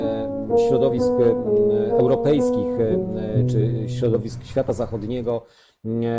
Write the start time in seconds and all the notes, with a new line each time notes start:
0.00 C#4
0.49 A#3
0.97 B3
1.44 G#3
1.89 A#3
2.36 B3
2.89 F#3
3.34 B2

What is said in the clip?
środowisk europejskich czy środowisk świata zachodniego